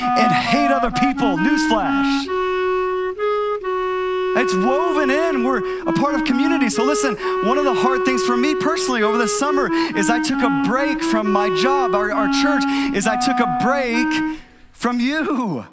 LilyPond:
\new Staff \with { instrumentName = "clarinet" } { \time 4/4 \tempo 4 = 134 b4 ais4 b8 cis'8 dis'4 | cis'4 fis'2 gis'4 | fis'1~ | fis'4 e'8 dis'8 cis'4 gis'4 |
fis'1 | gis'4 fis'8 e'8 dis'4 cis'4 | dis'8 e'8 fis'2 cis'4~ | cis'4 b2 dis'4 | }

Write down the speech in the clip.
and hate other people. Newsflash. It's woven in. We're a part of community. So, listen, one of the hard things for me personally over the summer is I took a break from my job, our, our church, is I took a break from you.